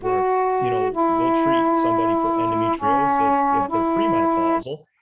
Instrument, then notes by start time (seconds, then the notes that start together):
saxophone
0.02 F#4
0.92 E4
2.77 C#4
3.68 E4